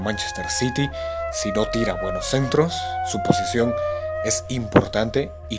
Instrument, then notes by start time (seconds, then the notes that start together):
flute
0.00 G#5
0.90 E5
1.31 D#5
2.21 C#5
2.68 F#5
3.09 F5
3.57 D5
4.00 D#5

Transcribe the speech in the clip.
Manchester City si no tira buenos centros. Su posición es importante y